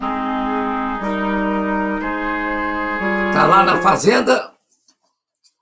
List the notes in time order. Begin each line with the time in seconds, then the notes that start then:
0.00 G#3 C4 D#4 G#4
0.99 G3 D#4 A#4
2.00 G#3 G#4 C5
2.99 G3 F4 C#5
3.51 F3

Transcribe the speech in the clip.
Está lá na fazenda.